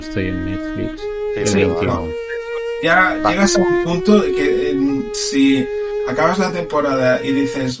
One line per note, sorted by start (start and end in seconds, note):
0.00 0.97 D#4
0.97 1.91 G#4
1.91 2.88 A#4
2.90 3.39 D#4
3.39 3.88 F4
3.88 4.85 F#4
4.87 6.78 G#4
6.78 7.72 A#4